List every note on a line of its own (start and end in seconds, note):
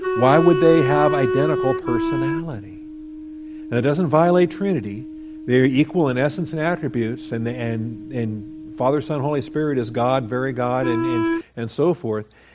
0.00 1.80 F#4
1.82 2.41 E4
2.41 10.80 D#4
10.80 11.40 E4